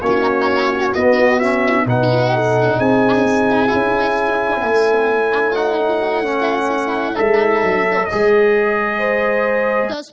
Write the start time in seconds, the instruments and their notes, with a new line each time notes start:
0.00 tuba A#3, trombone C#4, horn F#4, trumpet C#5
0.94 tuba B3, trombone B3, trumpet D#5
1.39 trombone C#4, trumpet E5
1.85 tuba B2, trombone D#4, horn B4, trumpet F#5
2.34 horn A4
2.77 tuba C4, horn G#4, trumpet G#5
3.67 tuba C#4, trombone E4
4.61 tuba A3, horn C#5
5.55 trombone D#4, trumpet F#5
6.24 trombone C#4
7.15 tuba G#3, trombone A4, trumpet E5
7.62 tuba F#3
8.05 trombone G#4, trumpet D#5
8.12 tuba G#3
8.98 horn C5